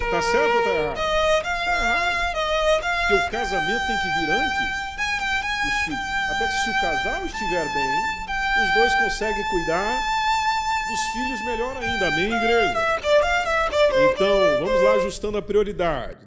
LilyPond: \new Staff \with { instrumentName = "violin" } { \time 4/4 \tempo 4 = 127 ais'2 dis''4 f''4~ | f''4 dis''4 f''4 g''4~ | g''2~ g''8 gis''8 g''8 gis''8~ | gis''8 g''2. a''8~ |
a''4. g''2 a''8~ | a''1~ | a''4 g''4 f''4 e''8 d''8 | f''8 e''8 d''8 c''8 d''4 c''4 | }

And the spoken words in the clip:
Está certo ou está errado? Está errado. Porque o casamento tem que vir antes dos filhos. Até que se o casal estiver bem, os dois conseguem cuidar dos filhos melhor ainda. Amém, igreja? Então, vamos lá ajustando a prioridade.